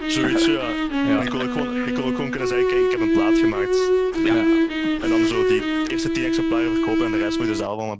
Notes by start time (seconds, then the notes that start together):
0.00 D#4
0.28 E4
0.61 D#4
0.90 C#4
1.19 B3
2.39 F#4
2.96 E4
3.52 F#4
4.14 E4
4.69 D#4
5.03 E4
5.32 F#4
5.59 D#4
5.89 E4